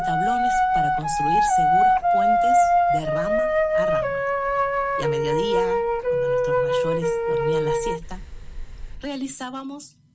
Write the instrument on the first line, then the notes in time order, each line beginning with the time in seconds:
flute
0.00 F#5
1.03 G#5
1.48 F#5
2.01 F5
3.02 D#5
4.01 C#5
5.01 A#4
6.03 B4
7.01 A#4